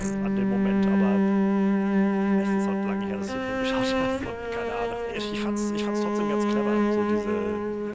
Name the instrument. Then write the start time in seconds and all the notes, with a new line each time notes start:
cello
0.00 G3
3.27 C4
4.24 A#3
5.14 G#3